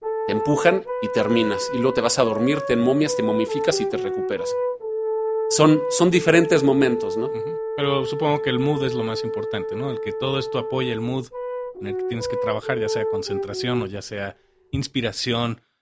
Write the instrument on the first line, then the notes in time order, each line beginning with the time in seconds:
horn
0.02 A4
0.85 B4
2.16 C#5
3.05 B4
3.47 A4
3.69 G4
3.91 F#4
4.34 B4
4.80 A4
5.63 B4
6.10 A4
11.31 B4
11.75 F#4
12.17 B4
12.62 A4
13.26 G4
13.48 F#4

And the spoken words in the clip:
te empujan y terminas. Y luego te vas a dormir, te momias, te momificas y te recuperas. Son, son diferentes momentos, ¿no? Pero supongo que el mood es lo más importante, ¿no? El que todo esto apoye el mood en el que tienes que trabajar, ya sea concentración o ya sea inspiración